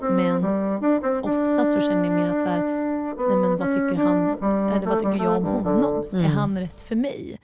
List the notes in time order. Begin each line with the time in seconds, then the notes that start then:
0.00 C4
0.41 G3
0.80 D4
1.01 C4
1.24 D4
3.16 B3
3.58 C#4
3.95 D4
4.40 G3
4.84 A3
5.02 G3
5.17 A3
5.43 G2
5.63 D3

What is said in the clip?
Men oftast så känner jag mer att så här, nej men vad tycker han, eller vad tycker jag om honom? Mm. Är han rätt för mig?